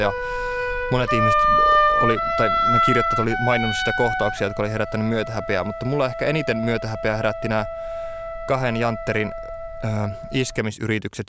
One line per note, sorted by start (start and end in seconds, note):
0.00 1.07 B4
1.07 2.15 D5
2.15 3.24 E5
3.29 4.36 F#5
4.36 10.61 E5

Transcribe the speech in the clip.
ja monet ihmiset oli, tai ne kirjoittajat oli maininnut sitä kohtauksia, jotka oli herättänyt myötähäpeää, mutta mulla ehkä eniten myötähäpeää herätti nämä kahden jantterin ö, iskemisyritykset